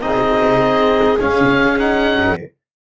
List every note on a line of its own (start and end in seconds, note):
0.00 1.19 C4
0.00 1.18 D#4
0.00 2.37 G#4
0.00 1.19 D#5
1.20 2.37 C#4
1.20 1.77 C#4
1.20 1.78 F5
1.77 2.36 D#4
1.77 2.37 F#5